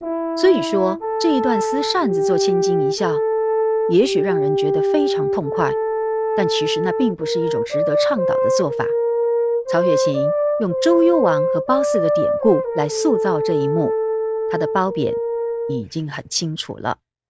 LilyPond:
\new Staff \with { instrumentName = "horn" } { \time 4/4 \tempo 4 = 121 e'2 a'2 | g'2 a'2 | g'2. a'4~ | a'2~ a'8 ais'4 d''8~ |
d''8 c''4 ais'2 c''8~ | c''8 d''4 c''2 d''8~ | d''4 c''8 ais'8 a'2~ | a'2 ais'2 | }